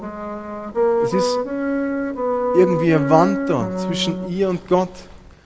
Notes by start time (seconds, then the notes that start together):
0.00 G#3
0.74 A#3
1.09 B3
1.44 C#4
2.14 B3
2.86 C#4
3.58 F#3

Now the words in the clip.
Es ist irgendwie eine Wand da zwischen ihr und Gott.